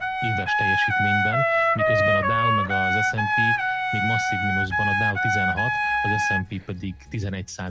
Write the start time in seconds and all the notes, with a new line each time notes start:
0.00 F#5
0.45 G#5
0.89 F#5
1.32 E5
1.78 D#5
2.22 C#5
2.69 F#5
3.16 G#5
3.58 F#5
4.70 G#5
5.14 F#5
5.56 G#5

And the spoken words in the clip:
éves teljesítményben, miközben a Dow meg az S&P még masszív mínuszban, a Dow 16, az S&P pedig 11